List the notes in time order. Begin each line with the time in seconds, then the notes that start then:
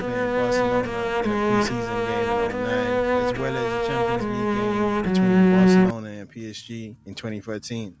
0.00 B3
0.85 A#3
1.24 G#3
1.67 A#3
2.50 B3
3.36 A#3
4.19 G#3
5.05 F#3